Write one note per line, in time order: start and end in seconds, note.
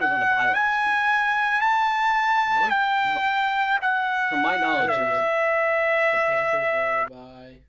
0.00 0.54 F#5
0.54 1.61 G#5
1.61 2.69 A5
2.69 3.78 G5
3.81 4.88 F#5
4.88 7.06 E5